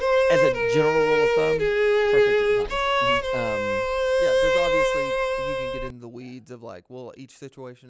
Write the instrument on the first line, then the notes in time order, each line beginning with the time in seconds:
violin
0.00 C5
0.53 A#4
1.58 G#4
2.69 C#5
3.22 C5